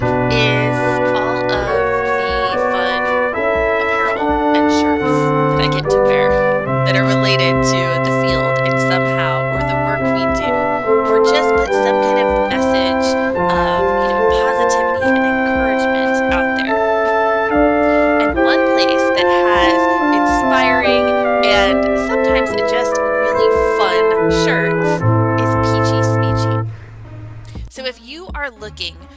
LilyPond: <<
  \new Staff \with { instrumentName = "trumpet" } { \time 4/4 \tempo 4 = 72 b'2 cis''4 d''4 | e''4 fis''2 d''4 | e''1~ | e''4. f''8 g''2 |
a''2 g''2 | a''4 f''4 g''4 a''4~ | a''4 g''8 f''8 e''4. d''8 | c''4 b'4 a'2 | }
  \new Staff \with { instrumentName = "horn" } { \time 4/4 fis'2 cis''4. b'8 | a'2. g'4~ | g'1~ | g'4 a'4 b'4 c''4~ |
c''1 | e''4 d''4 c''2 | f''8 e''8 d''4. c''8 b'4~ | b'8 a'4 gis'8 e'2 | }
  \new Staff \with { instrumentName = "trombone" } { \time 4/4 d'2 fis'2 | e'4 d'4 c'4 b4 | c'2.~ c'8 d'8 | e'8 d'8 c'4 d'4 e'4 |
f'2 e'2 | a'2 g'4 f'4~ | f'4 g'4. a'8 e'4~ | e'4.~ e'16 d'16 c'2 | }
  \new Staff \with { instrumentName = "tuba" } { \time 4/4 b,4 b4 ais4 b4 | cis'4 d'4 d4 g4 | c1 | c'8 b8 a4 g4 c'4 |
f8 g8 a8 ais8 c'2 | cis'4 d'4 e'4 f'8 e'8 | d'8 c'8 b4 c'4 gis4 | a4 e4 a,2 | }
>>